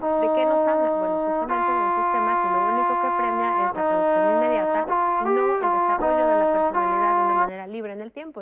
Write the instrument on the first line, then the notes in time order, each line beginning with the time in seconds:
trombone
0.00 D#4
1.49 F4
3.74 D#4
4.88 F4
5.25 G4
5.61 F4
6.00 D#4
6.73 F4